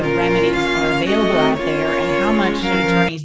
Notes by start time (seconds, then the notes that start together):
0.00 A#2 C#4 F4 A#4
0.52 A#3 F5
1.04 A3 F#4 D#5
1.30 C4
1.53 A#3 F4 C#5
1.60 C#4
2.34 G#3
2.61 F#3 A#4 F5
2.84 F3